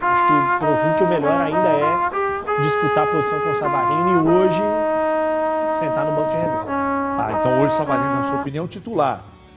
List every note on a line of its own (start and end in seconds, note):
0.01 0.61 F4
0.61 1.21 D#4
1.23 1.51 C#4
1.51 1.81 D#4
1.81 2.11 F4
2.12 2.42 G4
2.47 3.64 G#4
3.64 4.24 F4
4.26 6.66 D#4
6.66 7.27 C#4
7.32 7.85 D#4
7.85 8.46 C#4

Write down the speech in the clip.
Acho que para o Hulk o melhor ainda é disputar a posição com o Savarino e hoje sentar no banco de reservas. Ah, então hoje o Savarino, na sua opinião, titular.